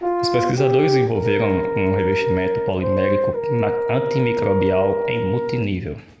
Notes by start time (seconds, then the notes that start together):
0.01 F4
0.55 G4
1.13 A#4
2.80 C5
3.33 A#4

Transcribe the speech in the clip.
Os pesquisadores desenvolveram um revestimento polimérico antimicrobial em multinível.